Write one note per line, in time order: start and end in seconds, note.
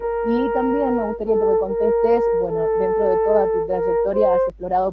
0.00 1.23 A#4
1.26 1.66 A4
1.66 2.48 A#4
2.48 3.69 A4
3.69 4.10 A#4
4.12 4.50 C5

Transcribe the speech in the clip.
y también me gustaría que me contestes, bueno, dentro de toda tu trayectoria has explorado